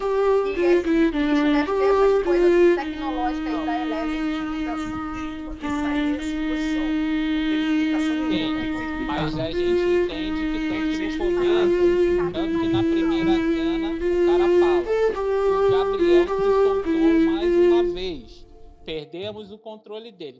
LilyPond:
\new Staff \with { instrumentName = "viola" } { \time 4/4 \tempo 4 = 107 g'4 f'8 e'8 d'4 g'4 | f'4 dis'2.~ | dis'2 d'4 dis'4~ | dis'1~ |
dis'4 f'4 dis'2 | f'2 e'2~ | e'4 f'4. a'8 g'4~ | g'8 f'8 g'4 e'4 f'4 | }